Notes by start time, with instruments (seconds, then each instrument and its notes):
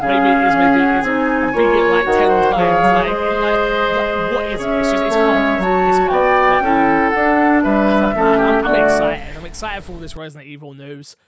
0.00 bassoon C#3, clarinet C#4, oboe G#4, flute F5
0.52 bassoon C#4
0.77 flute F#5
1.01 bassoon C4, clarinet D#4, flute G#5
1.52 bassoon A#3, clarinet F4, oboe C#5
2.01 bassoon D#3, clarinet F#4, flute F#5
2.28 oboe C5
2.51 bassoon F3, clarinet G#4, flute F5
2.57 oboe C#5
2.81 bassoon F#3
3.05 bassoon G#3, oboe C5, flute D#5
4.58 bassoon C#4, oboe C#5, flute E5
5.08 bassoon A3, clarinet C#4
5.33 bassoon G#3
5.57 bassoon F#3, clarinet F#4, flute A5
6.08 bassoon B3, oboe D5, flute G5
6.60 bassoon C#4, clarinet E4, oboe A4
7.09 clarinet D4, bassoon D4, flute F#5
7.63 bassoon G3, oboe B4, flute E5
8.14 bassoon A3, clarinet C#4, oboe A4
8.37 oboe G4
8.62 bassoon D3, clarinet A3, oboe F#4, flute D5